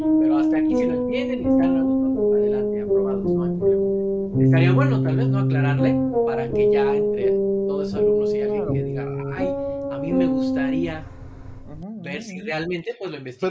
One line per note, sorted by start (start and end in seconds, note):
0.00 0.70 D#4
0.70 1.43 B3
1.43 2.15 C4
2.15 2.87 G#3
2.87 3.23 G3
3.23 3.59 F3
3.60 4.32 G3
4.34 5.77 C3
5.77 6.12 C4
6.12 6.48 A#3
6.51 7.19 G#3
7.19 7.92 G3
7.95 8.67 G#3
8.67 9.37 C#3
9.37 10.10 C#4
10.10 10.82 C4